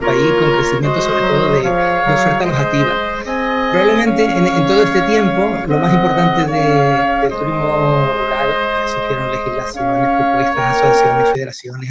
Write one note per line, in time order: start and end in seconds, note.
0.00 0.80 A#3
0.00 0.81 F4
0.00 0.82 A#4
0.00 0.83 C#5
0.81 1.20 G#3
0.81 1.61 F#4
0.81 1.63 C5
0.81 1.62 D#5
1.20 1.61 F#3
1.61 2.03 F3
1.61 10.53 G#4
1.61 2.44 C#5
1.61 2.39 F5
2.04 2.43 F#3
2.39 3.24 G#3
2.39 3.24 C5
2.39 3.20 D#5
3.24 4.02 C4
3.24 4.05 D#5
3.24 4.05 G#5
4.02 5.64 C#4
4.02 5.67 C#5
4.02 5.67 F5
5.66 6.47 C4
5.66 6.46 D#5
5.66 6.48 F#5
6.46 7.32 C#4
6.46 7.27 C#5
6.46 7.29 F5
7.29 9.73 G#3
7.29 9.73 C5
7.29 9.72 D#5
9.73 10.54 C#4
9.73 11.35 C#5
9.73 10.54 F5
10.54 11.35 A#3
10.54 11.35 A#4
10.54 11.35 G5